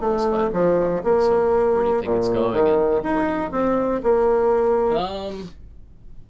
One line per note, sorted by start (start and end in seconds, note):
0.00 0.50 A3
0.53 1.03 F3
1.03 2.03 A#3
2.05 2.52 A#2
2.52 3.02 D#3
3.03 3.51 D#4
3.51 4.01 C4
4.03 5.00 A#3